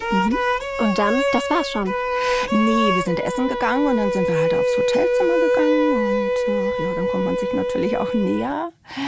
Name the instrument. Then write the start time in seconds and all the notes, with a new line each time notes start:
violin
0.00 A#4
0.30 B4
0.60 C#5
1.86 B4
2.47 C#5
3.06 B4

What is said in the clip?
Mhm. Und dann, das war's schon. Nee, wir sind essen gegangen und dann sind wir halt aufs Hotelzimmer gegangen und äh, ja, dann kommt man sich natürlich auch näher.